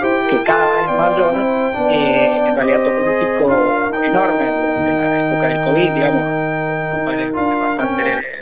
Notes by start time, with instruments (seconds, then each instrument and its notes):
0.00 tuba E4, trombone G4, horn C5, trumpet G5
0.25 horn A#4
0.45 tuba F4, trombone F4, horn A4, trumpet A5
0.85 tuba B3, horn D5, trumpet G5
1.29 tuba C4, trombone E4, horn C5
1.73 tuba B3, trombone D4, horn D5
2.60 tuba C4, trombone G4, horn C5, trumpet D#5
3.05 trombone G#4
3.47 tuba D4, trombone F4, horn A#4, trumpet F5
3.89 tuba D#4, trombone D#4, trumpet G5
4.76 tuba D#3
6.92 tuba D#4
7.33 tuba D4, trombone F4, trumpet F5
7.77 tuba C4, trombone C#4, trumpet G5
7.99 tuba A#3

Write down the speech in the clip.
que cada vez mayor, eh, en realidad tocó un pico enorme durante la época del COVID, digamos, lo cual es, bastante,